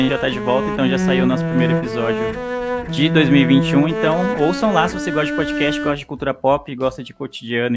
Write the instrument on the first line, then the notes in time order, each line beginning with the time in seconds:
cello
0.00 A#3
0.31 G#3
0.79 F#3
1.32 E3
1.83 A3
2.33 B3
2.86 E3
3.89 A3
4.12 B3
4.39 C#4
4.64 A3
4.92 D4